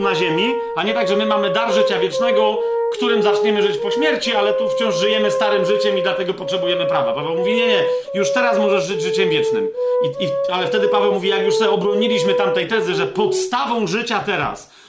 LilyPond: \new Staff \with { instrumentName = "horn" } { \time 4/4 \tempo 4 = 142 ais'2 cis''2 | c''8 ais'8 c''4 ais'4 gis'4~ | gis'4 ais'4 c''2~ | c''2. cis''4~ |
cis''4 b'2 cis''4~ | cis''4 a'2 b'4 | cis''4 b'4. a'4. | b'2 a'8 g'8 fis'4 | }